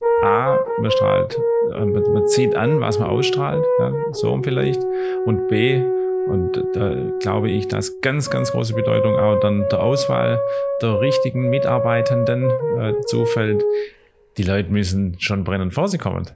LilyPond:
\new Staff \with { instrumentName = "horn" } { \time 4/4 \tempo 4 = 138 ais'4 c''8 ais'8 c''4 ais'4 | gis'2 ais'8 gis'8 fis'4 | b'4 ais'8 gis'8 fis'2~ | fis'1~ |
fis'2. cis''4 | c''2 cis''2~ | cis''4 c''4 cis''2~ | cis''8 c''8 ais'8 gis'8 ais'4 gis'4 | }